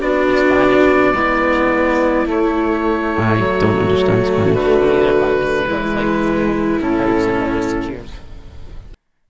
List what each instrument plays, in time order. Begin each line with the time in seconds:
0.00 bassoon B3, cello D4, viola F#4, oboe D5
1.13 bassoon G#3, cello B3, viola E4
2.25 cello A3, bassoon A3, oboe C#5
3.38 bassoon F#3, viola F#4
4.53 bassoon D3, oboe B4
5.67 bassoon E3, cello G#3, viola E4
6.80 bassoon A2, cello C#4, oboe A4